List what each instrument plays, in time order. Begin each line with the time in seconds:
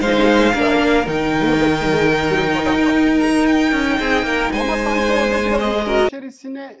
0.00 cello G#3, viola D#4, violin C5 F5
0.52 cello A#3, viola D4, violin A#4
1.05 cello D#3, viola D#4, violin G5
2.68 cello D#4
3.19 violin A#5
3.46 violin G5
3.72 cello C#4
3.99 cello C4, violin G#4
4.22 cello A#3, violin A#4
4.51 cello G#3, violin C5 G#5
5.58 viola G#4, violin D#5
5.86 viola F#4, violin A#4